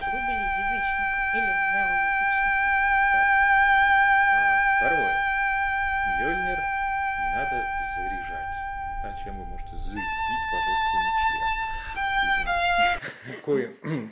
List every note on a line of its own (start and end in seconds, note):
0.00 9.95 G5
9.95 11.95 A5
11.95 12.45 G5
12.46 12.96 F5